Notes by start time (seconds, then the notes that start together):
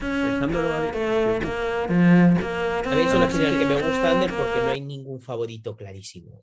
0.00 C#4
0.52 A#3
0.93 A3
1.43 A#3
1.89 F3
2.41 A#3
2.84 C4
3.31 C#4
3.80 C4
4.29 A#3